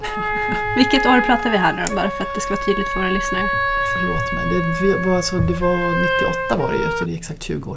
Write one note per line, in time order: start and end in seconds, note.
0.00 1.87 G#4
1.88 5.60 C#5
5.60 6.54 C5
6.58 7.05 A#4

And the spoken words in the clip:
Vilket år pratar vi här nu då, bara för att det ska vara tydligt för våra lyssnare? Förlåt mig. Det var, alltså, det var 98 var det ju, så det är exakt 20 år